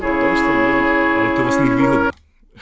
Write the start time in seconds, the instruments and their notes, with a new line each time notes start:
0.00 bassoon C#3, clarinet E4, oboe G#4, flute C#5
1.41 bassoon C#4
1.78 oboe A#4